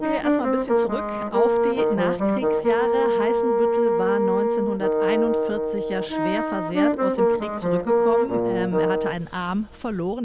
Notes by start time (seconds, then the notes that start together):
0.00 D#4
0.22 D4
0.42 C4
0.68 A#3
0.87 G#3
1.32 A#3
1.75 D#3
1.96 F3
2.18 G3
2.40 D#3
2.63 A#3
4.78 D#3
6.09 D#4
6.74 D4
6.97 C4
7.16 A#3
7.39 G#3
7.61 F3
7.85 A#3
8.27 A#2
8.71 D#3